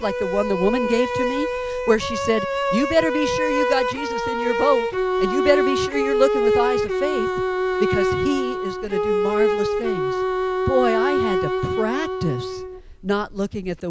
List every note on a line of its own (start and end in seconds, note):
0.00 1.97 B4
1.99 2.96 C#5
2.96 3.94 B4
3.96 4.92 A#4
4.92 5.90 F#4
5.92 6.89 G#4
6.89 8.85 F#4
8.90 9.83 G#4
9.83 12.78 F#4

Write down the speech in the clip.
like the one the woman gave to me, where she said, You better be sure you got Jesus in your boat, and you better be sure you're looking with eyes of faith because he is going to do marvelous things. Boy, I had to practice not looking at the